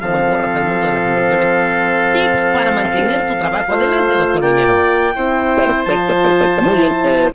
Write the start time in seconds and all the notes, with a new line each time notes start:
0.00 F3 C4 A4 F5
3.68 A3 F4 C5
4.40 A#3 D5 G5
5.14 C4 E4 C5
5.84 F3 F4 A5
6.60 E4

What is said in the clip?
como el borras al mundo de las inversiones. Tips para mantener tu trabajo. Adelante, doctor Dinero. Perfecto, perfecto. Muy bien, eh,